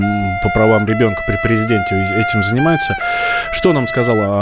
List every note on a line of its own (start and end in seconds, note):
0.00 0.86 F5
0.86 1.68 E5
1.68 2.54 F5
2.57 3.00 G5
3.00 3.42 F5
3.43 4.29 E5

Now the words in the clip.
по правам ребенка при президенте этим занимается. Что нам сказала